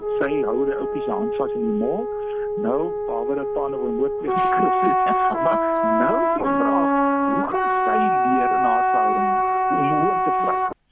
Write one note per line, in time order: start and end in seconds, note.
0.00 4.27 G#4
4.27 5.33 F#4
5.33 6.40 E4
6.42 7.50 C#4
7.50 10.71 F#4